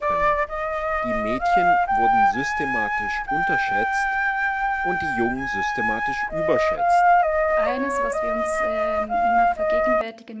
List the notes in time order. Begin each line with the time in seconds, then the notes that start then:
0.00 D5
0.48 D#5
1.39 F5
1.86 G5
2.32 G#5
3.26 G5
5.35 G#5
6.29 D#5
6.76 F5
7.22 D#5
7.66 C#5
8.13 D#5
9.08 F5
9.56 D#5